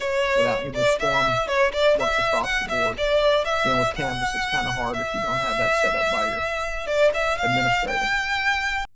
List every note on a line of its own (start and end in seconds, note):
0.00 0.72 C#5
0.74 0.98 D5
0.99 1.47 E5
1.47 1.72 C#5
1.72 1.97 D5
1.99 2.43 E5
2.43 2.67 F#5
2.68 2.93 E5
2.97 3.44 D5
3.44 3.93 E5
3.95 4.93 F#5
4.93 6.86 E5
6.86 7.11 D5
7.13 7.38 E5
7.38 7.87 F5
7.87 8.85 G5